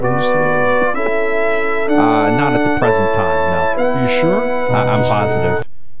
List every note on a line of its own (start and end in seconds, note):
0.00 0.93 B3
0.00 0.94 F#4
0.00 0.94 B4
0.00 0.94 D5
0.93 1.86 C#4
0.93 1.86 E4
0.93 2.80 A4
0.93 1.88 E5
1.86 2.79 D4
1.86 2.80 D4
1.86 2.82 F#5
2.79 3.73 A3
2.79 4.68 E4
2.79 3.74 C#5
2.79 3.75 A5
3.74 4.68 B3
3.74 5.15 B4
3.74 5.62 F#5
4.68 5.62 B2
4.68 5.62 D#4
5.17 5.62 A4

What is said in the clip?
news today? Or? uh, not at the present time, no. Are you sure? I- am positive. Uh,